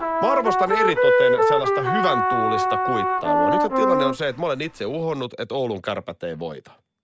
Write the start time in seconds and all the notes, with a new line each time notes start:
0.00 E4
0.44 F#4
0.69 A4
0.95 B4
1.37 A4
1.63 G4
1.85 F#4
3.24 D4
3.70 C4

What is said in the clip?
mä arvostan eritoten sellaista hyvän tuulista kuittailua. Nyt tilanne on se, että mä olen itse uhonnut, että Oulun kärpät ei voita.